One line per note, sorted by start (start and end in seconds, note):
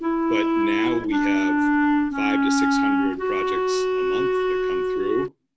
0.00 1.05 E4
1.08 2.11 D4
2.11 3.16 C#4
3.17 5.27 F#4